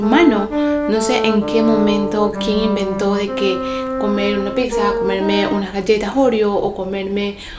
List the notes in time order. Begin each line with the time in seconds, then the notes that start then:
0.01 A3
0.49 D4
0.94 A3
1.39 D3
2.33 G3
3.26 C4
4.70 A#3
5.18 D#4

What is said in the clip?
humano. No sé en qué momento quién inventó de que comer una pizza, comerme unas galletas Oreo o comerme